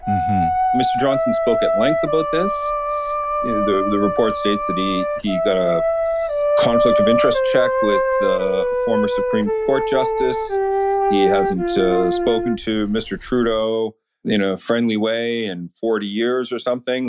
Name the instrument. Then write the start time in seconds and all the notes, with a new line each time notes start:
flute
0.00 F#5
1.03 E5
2.06 D5
5.26 E5
6.29 D5
7.33 C5
8.38 B4
9.44 A4
10.49 G4
11.55 F4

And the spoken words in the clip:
Mm-hmm. Mr. Johnston spoke at length about this. The, the report states that he, he got a conflict of interest check with the former Supreme Court Justice. He hasn't uh, spoken to Mr. Trudeau in a friendly way in 40 years or something.